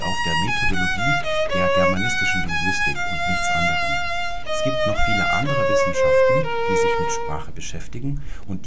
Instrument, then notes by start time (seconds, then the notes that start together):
violin
0.00 A#5
0.47 G#5
0.73 F#5
0.98 F5
1.23 D#5
1.49 C#5
1.96 F#5
2.48 G#5
2.94 F5
4.46 D#5
4.95 F5
5.45 C#5
5.93 C5
6.43 A#4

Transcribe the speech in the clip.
auf der Methodologie der germanistischen Linguistik und nichts anderem. Es gibt noch viele andere Wissenschaften, die sich mit Sprache beschäftigen und